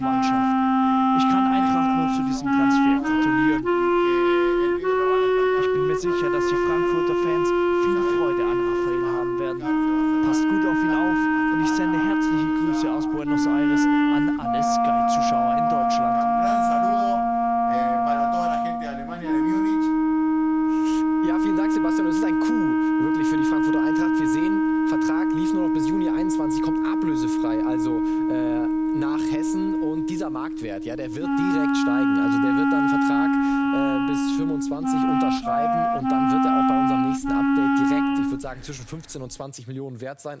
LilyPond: \new Staff \with { instrumentName = "clarinet" } { \time 4/4 \tempo 4 = 50 c'2 cis'8 dis'8 f'4 | fis'4 f'2. | dis'2. d'4 | ais1 |
dis'1~ | dis'1~ | dis'2 cis'2~ | cis'4 c'8 ais8 c'4 cis'4 | }